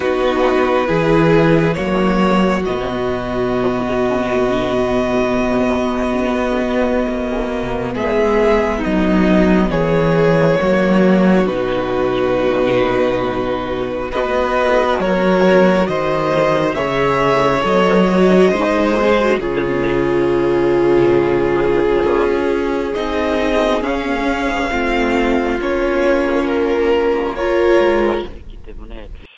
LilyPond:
<<
  \new Staff \with { instrumentName = "violin" } { \time 4/4 \tempo 4 = 68 b'2 cis''4 dis''4~ | dis''1~ | dis''4 e''4 dis''4 cis''4~ | cis''4 b'2. |
dis''4 cis''4 dis''4 e''4 | dis''2 cis''2~ | cis''2 dis''4 f''4~ | f''4 cis''4 ais'4 cis''4 | }
  \new Staff \with { instrumentName = "violin" } { \time 4/4 fis'4 gis'4 fis'2~ | fis'1~ | fis'4 gis'4 dis'4 gis'4 | fis'1 |
b'4 ais'4 c''4 cis''4~ | cis''4 c''4 gis'2~ | gis'1 | f'2. ais'4 | }
  \new Staff \with { instrumentName = "viola" } { \time 4/4 dis'4 e'4 ais4 b4~ | b1~ | b1 | ais4 dis'2. |
fis'2. gis'4 | a'8 fis'8 dis'8 gis'16 fis'16 f'2~ | f'2 dis'4 cis'4 | c'4 cis'2 f'4 | }
  \new Staff \with { instrumentName = "cello" } { \time 4/4 b4 e4 fis4 b,4~ | b,2. b4 | ais4 gis4 fis4 e4 | fis4 b,2. |
b4 fis4 dis4 cis4 | fis4 gis4 cis2~ | cis4 cis'4 c'4 cis'4 | a4 ais2~ ais8 gis8 | }
>>